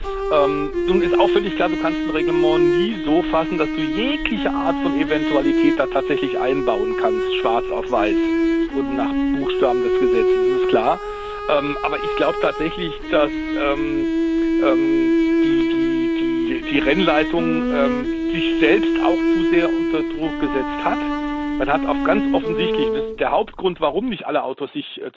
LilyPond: \new Staff \with { instrumentName = "viola" } { \time 4/4 \tempo 4 = 83 g'4 f'4 dis'4 f'4 | dis'2 cis'4 dis'8 e'8 | fis'2. e'4 | cis'4 fis'2 gis'4~ |
gis'2 dis'4 e'4~ | e'2. dis'4 | b4 e'2. | d'2 cis'4 a4 | }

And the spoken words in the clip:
Ähm, nun ist auch völlig klar, du kannst ein Reglement nie so fassen, dass du jegliche Art von Eventualität da tatsächlich einbauen kannst, schwarz auf weiß und nach Buchstaben des Gesetzes, das ist klar. Ähm, aber ich glaube tatsächlich, dass ähm, ähm, die, die, die, die Rennleitung ähm, sich selbst auch zu sehr unter Druck gesetzt hat. Man hat auf ganz offensichtlich, das ist der Hauptgrund, warum nicht alle Autos sich äh,